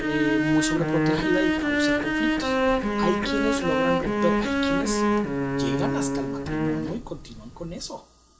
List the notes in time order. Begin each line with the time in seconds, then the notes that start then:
0.00 D#4
0.79 D#3
1.21 D#4
1.61 D4
2.03 D#4
2.40 C4
2.82 G#3
3.25 C#4
3.61 C4
4.05 G#3
4.44 C#4
4.84 G#3
5.24 C#3
6.46 D#3